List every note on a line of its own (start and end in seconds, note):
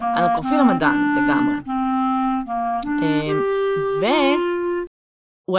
0.00 0.40 A#3
0.41 0.80 C4
0.80 1.61 D4
1.65 2.45 C4
2.45 2.83 A#3
2.83 3.23 D4
3.25 4.06 G4
4.06 4.87 F4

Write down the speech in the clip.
הנקרופיל המדען, לגמרי. אמ, והוא